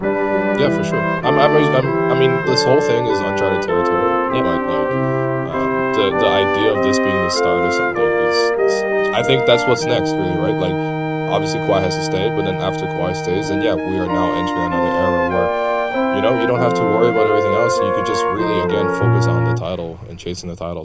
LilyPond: <<
  \new Staff \with { instrumentName = "trumpet" } { \time 4/4 \tempo 4 = 98 b'4. c''8 d''4 c''4~ | c''4 b'4 a'4 g'4~ | g'4 c''4 d''4 dis''4 | f''4 d''4 dis''4 f''4 |
g''1~ | g''2~ g''8 gis''8 ais''4 | a''4 g''2 f''4~ | f''4 cis''4 c''8 ais'4. | }
  \new Staff \with { instrumentName = "horn" } { \time 4/4 d'4 e'4 fis'4 g'4 | a'4 g'4 f'4 e'8 d'8 | e'4 g'2. | f'2 g'4 ais'4~ |
ais'1~ | ais'1 | c''4 d''4 c''8 ais'8 a'4 | c''4. ais'8 a'4 f'4 | }
  \new Staff \with { instrumentName = "trombone" } { \time 4/4 g2 a4 e'4 | d'2 c'2~ | c'4 e'4 d'4 c'4~ | c'4 ais4. dis'4 d'8 |
dis'1~ | dis'2. f'4~ | f'2 e'4 c'4 | f'2 dis'8 cis'4. | }
  \new Staff \with { instrumentName = "tuba" } { \time 4/4 g8 fis8 e4 d4 e4 | fis4 g4 a8 ais8 c'4 | c4 c'4 b4 c'4 | a4 ais4 g4 ais4 |
dis1~ | dis2 dis'4 d'4 | c'4 ais4 c'4 f4 | a4 ais4 f4 ais,4 | }
>>